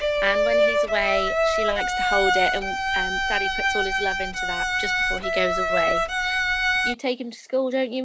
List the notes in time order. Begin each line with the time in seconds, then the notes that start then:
0.00 D5
0.88 E5
1.75 F#5
2.60 G5
4.33 F#5
5.23 E5
6.08 F#5